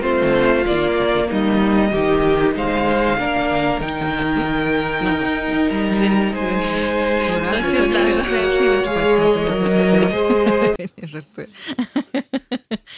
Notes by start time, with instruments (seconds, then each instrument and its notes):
0.00 cello A3, viola C4, violin F4 C5
0.65 viola A#3, cello A#3, violin D5
1.29 cello G3, violin D#4 D#5
1.91 cello D#3, viola D#4, violin G4
2.55 cello G#3, violin C5 F5
3.17 cello A#3, viola D4, violin A#4
3.80 cello D#3, viola D#4, violin G5
5.08 cello D#4
5.69 cello G3, violin A#5
6.32 cello G#3, violin C5 G#5
7.59 cello C#4, viola F4, violin C#5
7.92 cello C4
8.23 cello A#3, viola F#4, violin F#5
8.83 cello G#3, viola G#4, violin F5
9.20 violin D#5
9.49 cello F#3, viola A#4
10.10 cello G#3, viola G#4, violin C5